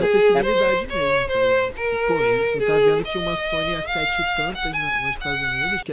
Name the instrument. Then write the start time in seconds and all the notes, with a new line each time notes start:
violin
0.01 G#4
0.41 C5
0.89 C#5
1.27 C5
1.77 A#4
2.59 G#4
3.04 D#5
3.87 F5
4.54 F#5
4.73 G#5
5.21 F#5